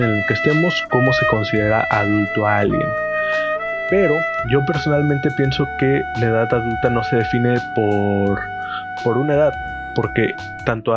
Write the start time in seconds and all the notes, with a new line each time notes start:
0.00 E5
0.90 D#5
1.34 E5
2.69 D#5
3.58 E5
4.45 F#5